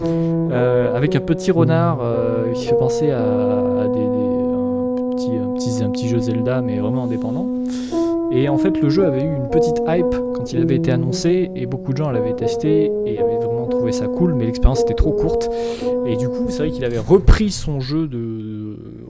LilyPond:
\new Staff \with { instrumentName = "tuba" } { \time 4/4 \tempo 4 = 114 e4 b4 fis4 b,4 | b4 ais4 b2~ | b1~ | b2. e'4 |
dis'4 cis'4 ais4 b4 | e4 fis2 b8 ais8 | gis4 ais4 b2 | ais8 gis8 ais4 b2 | }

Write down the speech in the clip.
Avec un petit renard qui fait penser à, des, des- un petit jeu Zelda, mais vraiment indépendant. Et en fait, le jeu avait eu une petite hype quand il avait été annoncé, et beaucoup de gens l'avaient testé et avaient vraiment trouvé ça cool, mais l'expérience était trop courte. Et du coup, c'est vrai qu'il avait repris son jeu de,